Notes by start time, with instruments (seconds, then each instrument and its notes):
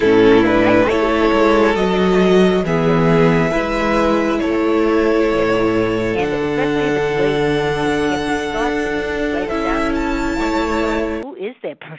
0.00 cello A2, viola C#4, violin E4 A4
0.44 viola D4, violin B4
0.84 cello A3, violin A4 C#5
0.91 viola E4
1.32 cello G#3
1.75 cello F#3, viola F#4, violin D#5
2.63 cello E3, viola B3, violin G#4 E5
3.51 cello G#3, viola E4, violin B4
4.39 cello A3, violin A4 C#5
5.32 cello A2
6.17 cello D3, viola D4, violin F#5
8.58 cello D4
9.48 cello C#4, viola E4, violin E5
9.94 violin A5
10.37 cello A3, violin C#5